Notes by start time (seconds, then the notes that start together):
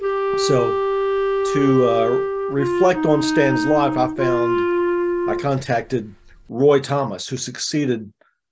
0.00 G4
2.56 F4
2.89 D#4
4.16 F4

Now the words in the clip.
So to uh, reflect on Stan's life, I found I contacted Roy Thomas, who succeeded